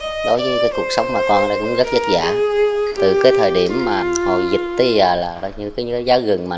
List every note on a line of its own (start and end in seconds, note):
0.00 0.37 D#5
0.37 0.71 D5
0.71 1.82 C5
1.83 2.20 A#4
2.21 2.95 G#4
2.95 3.68 G4
3.68 5.16 F4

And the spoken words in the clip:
đối với cái cuộc sống bà con ở đây cũng rất vất vả. Từ cái thời điểm mà hồi dịch tới giờ là như cái giá gừng mà